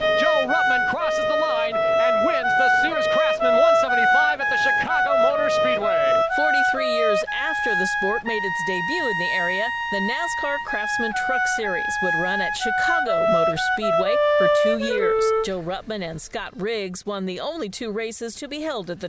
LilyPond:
\new Staff \with { instrumentName = "clarinet" } { \time 4/4 \tempo 4 = 124 dis''4 fis''4 dis''4. e''8~ | e''4 fis''4 dis''4 e''4 | fis''4 gis''4 fis''8 e''8 dis''4 | e''4 fis''4 dis''4 gis''4~ |
gis''4 ais''2.~ | ais''2 gis''4 fis''4 | gis''2 fis''4 e''4 | fis''8 e''8 d''4. cis''16 b'16 a'4 | }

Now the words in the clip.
Joe Ruttman crosses the line and wins the Sears Craftsman 175 at the Chicago Motor Speedway. 43 years after the sport made its debut in the area, the NASCAR Craftsman Truck Series would run at Chicago Motor Speedway for two years. Joe Ruttman and Scott Riggs won the only two races to be held at the